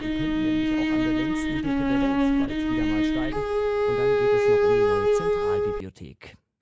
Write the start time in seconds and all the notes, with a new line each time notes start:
0.00 D#4
1.63 C#4
2.49 D#4
3.31 G#4